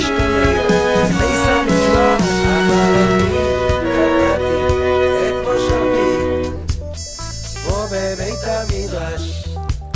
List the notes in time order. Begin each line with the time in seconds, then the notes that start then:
0.00 C#4 G#4 E5 G#5
0.54 B3 D#5
1.08 A#3 C#4 C#5 F#5
1.64 G#3 B4 E5
2.18 F#3 F#4 A#4 F#5
2.75 E5
3.30 B3 B4 D#5
3.80 E4 A#4 C#5
4.35 F#4 B4 D#5
5.45 B2 D#4 F#4 B4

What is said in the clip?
stender here. And based on Midrash, אבל אני קבעתי את מושבי פה בבית המדרש.